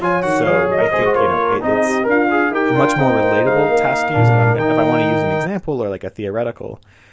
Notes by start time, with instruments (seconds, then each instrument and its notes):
0.00 tuba F3, trombone F4, horn C#5, trumpet G#5
0.22 tuba D#3, trombone F#4, trumpet F#5
0.44 tuba F3, trombone G#4, trumpet F5
0.68 tuba F#3, trumpet D#5
0.78 trombone A#4
0.89 tuba G#3, trombone G#4, horn C5
1.04 trombone F#4
1.14 tuba A#3, trombone F4, trumpet C#5
1.37 horn A#4
1.60 tuba C4, trombone D#4, horn G#4, trumpet D#5
1.85 horn G4
2.03 tuba D4, trombone A#4
2.09 horn F4, trumpet F5
2.30 trombone G#4
2.50 tuba D#4, trombone G4, horn A#4, trumpet G5
2.74 tuba D4, trombone F4
2.96 tuba C4, trombone D#4, horn C5
3.20 tuba A#3
3.45 tuba G#3, trumpet F5
3.68 tuba A#3, horn A#4
4.12 tuba A#2, trombone D4
4.56 tuba D#3, trombone D#4, trumpet G5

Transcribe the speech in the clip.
So I think you know it, it's a much more relatable task to use. And if I'm gonna, if I want to use an example or like a theoretical,